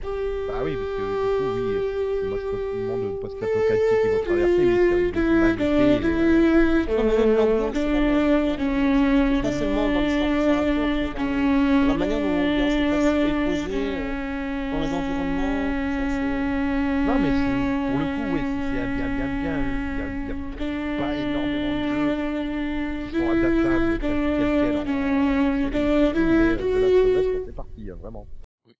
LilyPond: \new Staff \with { instrumentName = "viola" } { \time 4/4 \tempo 4 = 70 g'1 | a'4 f'4 e'8 d'8 e'4 | a4 d'4 cis'4 d'4~ | d'4 cis'4 d'2 |
cis'1~ | cis'1 | d'2. e'4 | d'4 cis'4 d'8 e'8 fis'4 | }